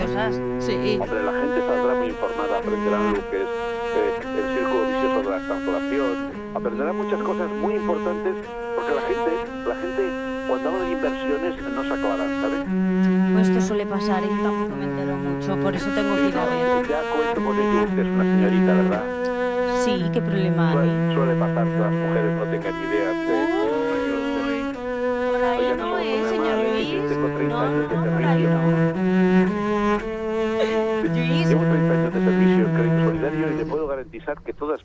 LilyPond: \new Staff \with { instrumentName = "cello" } { \time 4/4 \tempo 4 = 57 b,4 b4 ais8 gis8 ais4 | c'4 cis'4 gis2 | ais4 c'2 cis'4 | fis4 gis4 cis4 cis'8 b8 |
ais8 gis8 fis4 b4 e4~ | e4. e'4 cis'4 b8~ | b8 a4 d4 e4 fis8 | gis8 a4 e4 fis8 e8 dis8 | }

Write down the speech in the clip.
cosas. Sí. Hombre, la gente saldrá muy informada, aprenderán lo que es eh, el círculo vicioso de la estanflación, aprenderán muchas cosas muy importantes, porque la gente, la gente cuando habla de inversiones no se aclaran, ¿sabe? Pues esto suele pasar y yo tampoco me entero mucho, por eso tengo que Sí, ir a no, ver. Ya cuento con ello, usted es una señorita, ¿verdad? Sí, qué problema Suele, hay. suele pasar que las mujeres no tengan ni idea de... Uy, uy. Por ahí Oiga, no no, se lo ¿eh, señor mal, ¿eh? que yo Luis? tengo 30 no, años de no, por ahí servicio. no. Luis, Llevo 30 años de servicio en crédito solidario y le puedo garantizar que todas